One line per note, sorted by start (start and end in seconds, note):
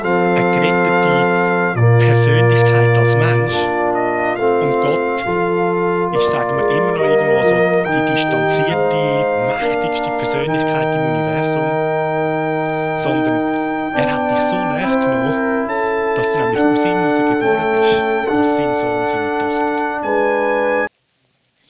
0.00 1.75 F3
0.00 1.76 C4
0.00 1.74 A4
0.00 1.75 F5
1.74 3.49 A#2
1.74 3.51 A#3
1.74 5.22 F4
1.74 3.93 D5
3.49 4.36 A#3
3.49 4.38 D4
3.94 4.35 D#5
4.35 5.23 A3
4.35 5.25 C4
4.35 6.09 F5
5.24 6.11 F3
5.24 6.98 F4
5.24 6.11 A4
6.11 6.54 A#3
6.11 8.27 A#4
6.11 6.97 D5
6.55 6.97 G#3
6.97 7.40 G3
6.97 7.85 A#3
6.97 7.84 D#5
7.42 7.85 F3
7.84 8.70 D#3
7.84 9.60 D#4
7.84 8.69 G5
8.27 8.71 G4
8.69 9.57 G#3
8.69 9.58 C5
8.69 10.43 F5
9.59 10.43 A#3
9.59 10.46 D4
9.59 13.94 A#4
10.43 13.03 D#3
10.43 13.91 D#4
10.43 15.68 G5
13.05 13.91 D#4
13.91 14.82 B3
13.91 14.78 D4
13.91 14.81 D5
14.80 15.66 C4
14.80 16.54 E4
14.80 15.25 C5
15.25 15.67 A#4
15.66 16.53 C#4
15.66 20.02 A4
15.66 16.55 A5
16.55 17.40 D4
16.55 17.41 D4
16.55 17.41 F#5
17.40 18.27 A3
17.40 18.28 C#4
17.40 18.27 G5
18.27 20.87 D4
18.27 20.03 D4
18.27 20.01 F#5
20.02 20.87 G#3
20.02 20.87 B4
20.02 20.87 G#5